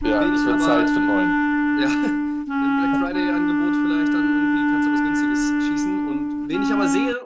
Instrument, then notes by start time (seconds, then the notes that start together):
clarinet
0.01 D4
2.46 C#4
3.09 D4
6.50 C#4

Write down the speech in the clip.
Ja, es ich wird aber- Zeit für neuen. Ja, im Black Friday-Angebot vielleicht dann irgendwie kannst du was Günstiges schießen. Und wen ich aber sehe